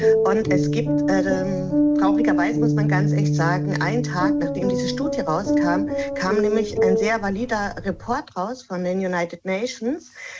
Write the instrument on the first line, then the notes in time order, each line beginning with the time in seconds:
tuba
0.00 A3
0.45 D3
0.85 D4
1.28 C#4
1.69 D4
2.53 D3
4.20 D4
4.40 C#4
4.60 B3
5.01 C#4
5.45 D4
5.87 C#4
6.27 G#3
6.75 A3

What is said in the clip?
Und es gibt, ähm, traurigerweise muss man ganz echt sagen, einen Tag, nachdem diese Studie rauskam, kam nämlich ein sehr valider Report raus von den United Nations